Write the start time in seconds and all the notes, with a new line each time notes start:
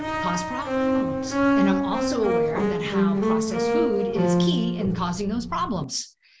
0.00 D#4
0.65 C4
1.30 C#4
1.92 C4
2.23 A#3
2.58 G#3
2.90 G3
3.21 A3
3.53 A#3
4.16 F3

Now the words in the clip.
cause problems. And I'm also aware that how processed food is key in causing those problems.